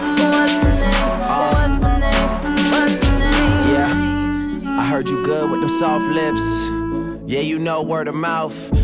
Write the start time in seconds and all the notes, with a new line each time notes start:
0.00 D4
0.81 G3
0.99 A3
1.18 B3
1.60 C#4
1.79 B3
2.00 A3
2.41 D4
2.99 C#4
3.22 D4
4.60 C#4
5.01 F#4
5.37 E4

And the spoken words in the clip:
What's my name? What's my name? Yeah. I heard you good with them soft lips. Yeah, you know word of mouth.